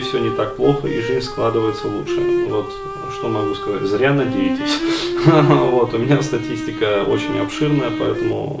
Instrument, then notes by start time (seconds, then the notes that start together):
viola
0.00 G4
0.62 G#4
0.85 A#4
1.23 G#4
2.06 F4
2.49 G4
4.17 C4
4.58 D4
4.78 E4
5.00 F4
5.85 D#4
7.08 D4
7.51 D#4
8.14 F4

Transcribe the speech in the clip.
все не так плохо и жизнь складывается лучше. Вот, что могу сказать. Зря надеетесь. Вот, у меня статистика очень обширная, поэтому